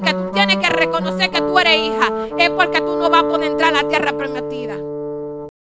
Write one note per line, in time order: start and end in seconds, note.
0.00 0.31 F#3
0.31 0.63 G3
0.65 0.97 E3
0.97 1.30 F#3
1.30 1.63 D3
1.63 2.28 A3
2.28 5.49 D3